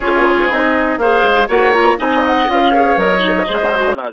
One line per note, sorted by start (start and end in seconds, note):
0.00 0.48 C#4
0.00 0.50 F4
0.00 0.98 G#4
0.00 0.49 C#5
0.50 0.97 C4
0.50 1.00 D#4
0.50 0.98 D#5
0.97 1.22 A#3
0.97 1.48 G#4
0.97 1.48 C5
0.97 1.48 F5
1.23 1.47 G#3
1.48 1.97 A#3
1.48 1.73 F#4
1.48 1.97 C#5
1.48 1.73 F#5
1.73 1.97 F4
1.73 1.97 A#5
1.97 2.47 C4
1.97 2.47 D#4
1.97 2.73 D#5
1.97 2.24 G#5
2.26 2.50 F#5
2.47 2.96 C#4
2.47 2.72 F4
2.47 2.99 F5
2.73 2.96 G#4
2.73 3.46 C#5
2.96 3.46 F#3
2.96 3.19 A#4
2.96 3.95 D#5
3.19 3.43 D#4
3.46 3.95 G#3
3.46 3.73 G#4
3.46 3.95 C5
3.75 3.95 F#4